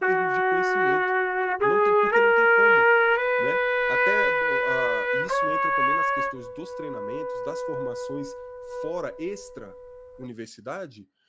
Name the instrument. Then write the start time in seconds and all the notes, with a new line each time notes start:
trumpet
0.01 F#4
1.60 G#4
2.11 A#4
3.17 B4
5.29 C#5
6.33 B4